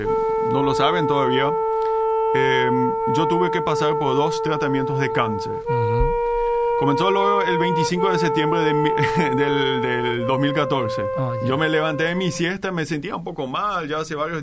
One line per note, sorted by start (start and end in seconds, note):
0.00 5.63 A4
5.63 7.90 A#4
7.93 10.16 A4
10.16 12.42 C5